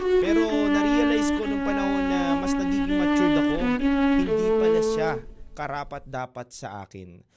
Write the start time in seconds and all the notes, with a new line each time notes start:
0.00 F#4
0.25 E4
0.50 D4
1.43 C#4
2.88 D4
3.60 B3
3.80 C#4
4.27 A3